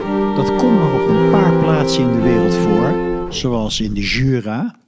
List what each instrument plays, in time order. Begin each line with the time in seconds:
0.00 double bass G3, saxophone D4, viola G4, violin A#4
0.56 double bass F3
1.09 double bass E3, saxophone C4
2.19 double bass F3, viola F4, violin A4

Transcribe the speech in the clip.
Dat komt maar op een paar plaatsen in de wereld voor, zoals in de Jura,